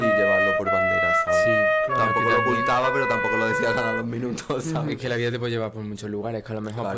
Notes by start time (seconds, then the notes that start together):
0.00 D#5
0.65 E5
1.26 D#5
1.89 C#5
2.82 B4